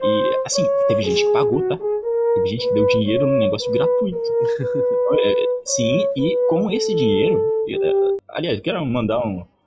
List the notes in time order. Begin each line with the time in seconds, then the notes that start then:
0.00 C5
0.52 C#5
1.03 G#4
1.52 F#4
1.79 G#4
2.03 A#4
2.57 B4
3.04 C#5
3.59 B4
4.12 A#4
4.60 B4
5.65 C#5
6.17 B4
6.69 A4
7.71 G4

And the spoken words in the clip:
E, assim, teve gente que pagou, tá? Teve gente que deu dinheiro no negócio gratuito. É, sim, e com esse dinheiro. É, aliás, eu quero mandar um,